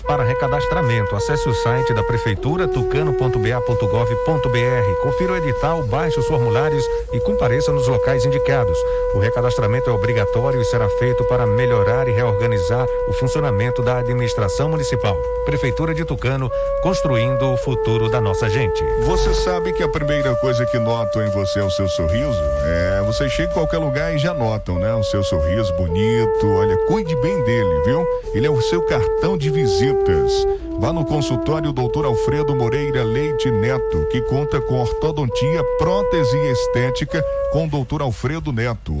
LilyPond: \new Staff \with { instrumentName = "horn" } { \time 4/4 \tempo 4 = 51 b'4 ais'4 fis'4 b'4~ | b'4 ais'4 b'2~ | b'1~ | b'2 cis''4 a'4~ |
a'4 d''2.~ | d''4 cis''4 a'4 b'4 | a'4 g'4 e'4 a'4~ | a'2 b'4. cis''8 | }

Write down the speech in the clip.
para recadastramento. Acesse o site da Prefeitura, tucano.ba.gov.br. Confira o edital, baixe os formulários e compareça nos locais indicados. O recadastramento é obrigatório e será feito para melhorar e reorganizar o funcionamento da administração municipal. Prefeitura de Tucano, construindo o futuro da nossa gente. Você sabe que a primeira coisa que noto em você é o seu sorriso? É, você chega em qualquer lugar e já notam, né? O seu sorriso bonito. Olha, cuide bem dele, viu? Ele é o seu cartão de visitas. Vá no consultório Dr. Alfredo Moreira Leite Neto, que conta com ortodontia, prótese e estética com o Dr. Alfredo Neto,